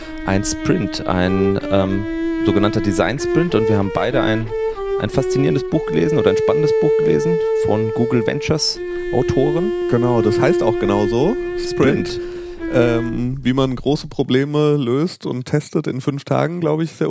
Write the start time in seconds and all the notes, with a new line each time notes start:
0.00 D#4
1.24 G4
1.61 D4
1.88 E4
3.18 F4
3.49 A4
3.83 A#4
4.11 E4
4.48 A4
4.74 G4
5.08 F#4
5.72 A4
8.75 F4
12.59 E4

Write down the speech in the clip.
Ein Sprint, ein ähm, sogenannter Design Sprint und wir haben beide ein, ein faszinierendes Buch gelesen oder ein spannendes Buch gelesen von Google Ventures Autoren. Genau, das heißt auch genauso. Sprint. Sprint. Ähm, wie man große Probleme löst und testet in fünf Tagen, glaube ich, ist der